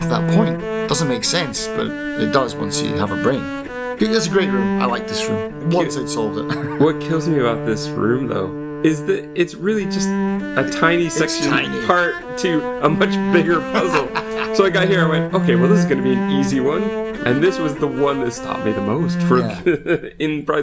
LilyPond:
\new Staff \with { instrumentName = "cello" } { \time 4/4 \tempo 4 = 98 e4 a8 b8 cis'8 a8 d'4 | d4 d'8 cis'8 b8 a8 g4 | a4 d2.~ | d1 |
g4 d'4 e'4 f'4 | b4 g4 c'4 a4 | e4 f4 g4 a4 | d'8 c'8 ais4 c'4 f4 | }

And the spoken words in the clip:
to that point? Doesn't make sense, but it does once you have a brain. It's a great room. I like this room. Once I'd solved it. What kills me about this room, though, is that it's really just a tiny section tiny. part to a much bigger puzzle. so I got here, I went, okay, well, this is going to be an easy one. And mm-hmm. this was the one that stopped me the most for Yeah. in probably